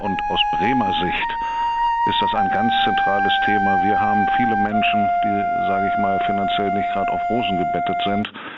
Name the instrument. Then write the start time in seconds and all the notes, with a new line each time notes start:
flute
0.00 G#5
1.19 A#5
2.34 G5
4.71 F5